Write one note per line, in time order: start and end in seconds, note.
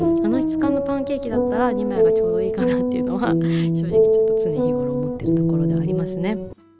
0.00 0.32 E4
0.32 0.64 D#4
0.65 1.30 C#4
1.32 1.94 B3
1.94 2.58 A3
2.58 3.24 B3
3.24 3.89 E3
3.91 4.56 A3
4.56 5.21 B3
5.23 5.85 E3
5.85 6.50 F#3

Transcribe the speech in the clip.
あの質感のパンケーキだったら2枚がちょうどいいかなっていうのは 正直ちょっと常日頃思ってるところではありますね。